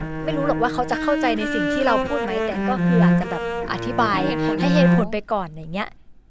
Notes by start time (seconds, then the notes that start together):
0.00 D#3
0.90 D#4
1.39 D4
1.83 C4
2.06 A#3
2.28 A3
2.53 G3
2.76 F3
3.22 A#3
3.68 A#2
4.12 D#3
4.58 F3